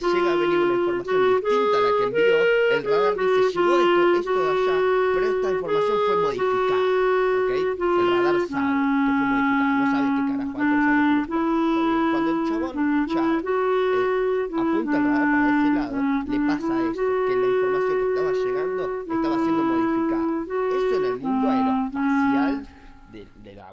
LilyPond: \new Staff \with { instrumentName = "clarinet" } { \time 4/4 \tempo 4 = 85 f'4. fis'8 gis'4 ais'4 | gis'8 fis'8 f'4 fis'2 | gis'4 fis'2 f'4 | cis'2. d'4 |
e'2 d'8 e'8 fis'4~ | fis'8 e'8 d'4. cis'8 d'8 e'8 | fis'2. e'4~ | e'4 fis'4 c'4 cis'4 | }